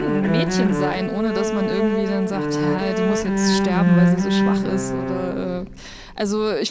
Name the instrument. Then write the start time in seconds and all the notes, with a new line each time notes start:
cello
0.00 D3
0.27 E3
0.47 F#3
0.69 D3
0.94 A3
2.32 D3
2.79 A3
3.26 G3
3.72 F3
4.19 G3
4.62 C3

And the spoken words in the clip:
ein Mädchen sein, ohne dass man irgendwie dann sagt, ja, die muss jetzt sterben, weil sie so schwach ist. Oder äh, also ich